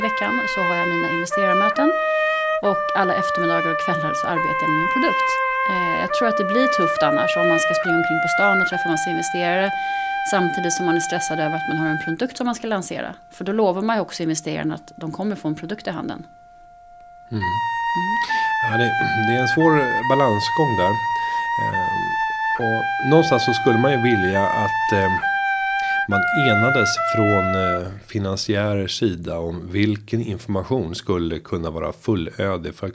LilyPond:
\new Staff \with { instrumentName = "trumpet" } { \time 4/4 \tempo 4 = 69 c''4. d''8 dis''4 d''4~ | d''4 c''2 d''4 | dis''4 f''4 g''2~ | g''2 f''2~ |
f''1 | ais''4 a''8 g''4 a''8 ais''4~ | ais''4 a''4 g''2 | a''4 g''4 f''4 e''4 | }